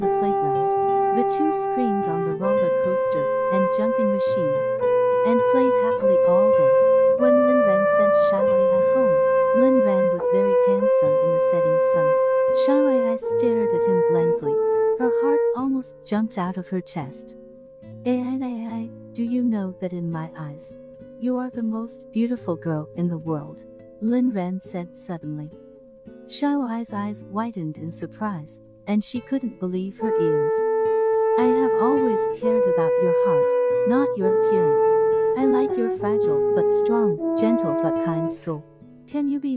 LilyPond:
\new Staff \with { instrumentName = "horn" } { \time 4/4 \tempo 4 = 50 g'2 c''2 | b'4 c''4 d''4 c''4~ | c''8 b'8 c''2 ais'4 | a'8 ais'8 c''2.~ |
c''1~ | c''1~ | c''4 a'2 b'4~ | b'8 a'4 gis'16 fis'16 gis'4 e'4 | }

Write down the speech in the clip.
the playground. The two screamed on the roller coaster and jumping machine and played happily all day. When Lin Ran sent Xiao Ai home, Lin Ran was very handsome in the setting sun. Xiao Ai stared at him blankly. Her heart almost jumped out of her chest. Ai Ai Ai, do you know that in my eyes, you are the most beautiful girl in the world? Lin Ran said suddenly. Xiao Ai's eyes widened in surprise, and she couldn't believe her ears. I have always cared about your heart, not your appearance. I like your fragile but strong, gentle but kind soul. Can you be